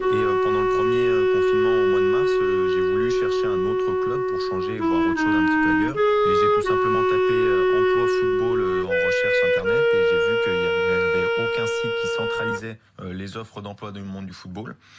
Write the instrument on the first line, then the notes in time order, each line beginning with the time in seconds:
clarinet
0.00 F#4
4.78 E4
5.15 D#4
5.94 G#4
6.63 F#4
8.87 B4
9.63 A#4